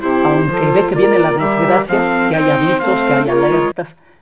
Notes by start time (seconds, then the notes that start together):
0.00 C3 E4 G4 C5
0.47 F3 F4 A4
0.92 A#3 A#4 D5
1.38 G3 G4 E5
1.87 F3 C4 A4 F5
2.32 C4 D#4 C5 G5
2.79 A3 C4 F5
3.25 A#3 F4 A#4 C#5
3.49 G#3